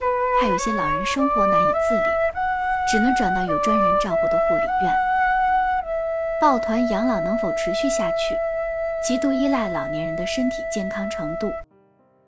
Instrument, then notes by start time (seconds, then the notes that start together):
flute
0.01 B4
0.58 C#5
1.17 D5
1.73 E5
2.34 F#5
3.47 D5
4.09 E5
4.66 F#5
5.81 E5